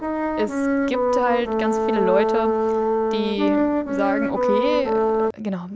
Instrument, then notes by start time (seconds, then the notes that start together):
bassoon
0.00 D#4
0.48 C#4
0.91 B3
1.45 A3
3.36 D4
3.84 C#4
4.33 B3
4.83 A3